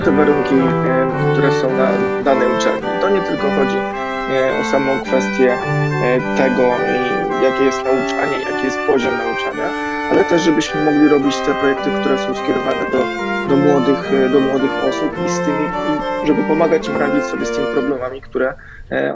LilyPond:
<<
  \new Staff \with { instrumentName = "violin" } { \time 4/4 \tempo 4 = 107 g'2 a'4 g'4 | c''4 d''2 e''4 | fis''4 g''8. a''4~ a''16 g''4~ | g''4 e''4 a''2 |
g''4 fis''2 g''4 | dis''4 d''4 dis''4 f''4 | c''8 d''8 dis''4 d''4 c''4 | d''8 c''8 ais'4 c''4 d''4 | }
  \new Staff \with { instrumentName = "trumpet" } { \time 4/4 d'4 e'4 fis'4 d'4 | a'4 g'4 b'4 c''4~ | c''4 b'8. c''16 d''8 c''8 b'4 | d''4 c''4 e''4 d''4 |
ais'8 c''8 d''2. | c''4 b'4 c''4. ais'8 | a'4 g'4 f'8 g'8 a'4~ | a'4 g'4 f'2 | }
  \new Staff \with { instrumentName = "saxophone" } { \time 4/4 b4. c'4 d'8 b4 | e'4 d'4 g'2 | a'4 d'8 g'4 fis'8 d'4 | g'2. fis'4 |
g'4 a'2 g'4~ | g'2. f'4~ | f'4 ais8 c'8 d'8 e'8 f'8 dis'8 | d'2 c'4 ais4 | }
  \new Staff \with { instrumentName = "double bass" } { \time 4/4 g8 fis8 e4 d4 g4 | a4 b4 g4 c'4 | a4 g4 d4 g4 | b4 c'4 cis'4 d'4 |
dis'4 d'2 b4 | c'4 g4 c'8 ais8 a8 g8 | f4 g8 a8 ais4 f4 | fis4 g4 a4 ais4 | }
>>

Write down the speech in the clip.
te warunki, e, które są na danej uczelni. I to nie tylko chodzi o samą kwestię tego, jakie jest nauczanie, jaki jest poziom nauczania, ale też, żebyśmy mogli robić te projekty, które są skierowane do do młodych, e, do młodych osób i z tymi, i żeby pomagać im radzić sobie z tymi problemami, które e,